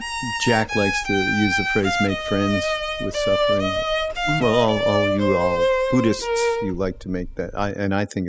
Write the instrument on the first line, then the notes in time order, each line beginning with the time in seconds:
violin
0.00 A#5
0.69 G#5
1.05 G5
1.84 F5
2.08 D#5
3.13 D5
3.59 D#5
4.15 F5
4.41 D#5
4.68 D5
5.18 C5
6.20 A#4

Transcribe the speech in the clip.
Jack likes to use the phrase "make friends with suffering." Mm-hmm. Well, all, all you all Buddhists, you like to make that, I, and I think